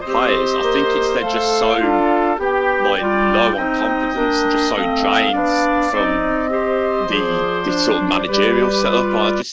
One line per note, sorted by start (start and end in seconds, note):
0.00 0.62 C4
0.00 1.76 C5
0.00 1.18 D#5
0.06 1.21 G4
0.62 1.21 A#3
1.20 1.80 A3
1.20 1.78 A4
1.20 2.37 F5
1.78 2.38 D4
1.78 2.37 F4
1.78 2.40 A4
2.37 2.97 B3
2.37 2.96 G4
2.37 2.97 G4
2.37 4.74 G5
2.97 3.56 G3
2.97 3.57 F4
2.97 3.56 D5
3.56 4.15 C4
3.56 4.14 D#4
3.56 5.32 D#5
4.14 4.74 A#3
4.14 4.73 D4
4.74 5.33 A3
4.74 5.33 C4
4.74 5.93 F5
5.32 5.91 B3
5.32 5.91 D4
5.32 6.50 D5
5.91 7.08 C4
5.91 6.49 D#4
5.91 7.09 D#5
6.49 7.08 G4
6.49 8.26 C5
7.08 8.25 F3
7.08 7.64 G#4
7.08 9.42 D5
7.64 8.23 D4
8.26 9.42 G3
8.26 8.87 G4
8.26 9.42 B4
8.88 9.42 F4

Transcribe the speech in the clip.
players. I think it's they're just so like low on confidence and just so drained from the the sort of managerial setup. Like, I just